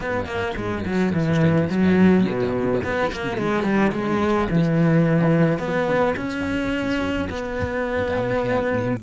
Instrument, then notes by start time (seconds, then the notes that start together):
cello
0.00 B3
0.25 A#3
0.56 G#3
0.85 F#3
1.12 E3
1.69 F#3
2.25 B2
2.83 B3
3.11 A#3
3.37 G#3
3.63 G3
3.92 G#3
4.50 E3
5.58 B3
6.16 C#4
7.29 B3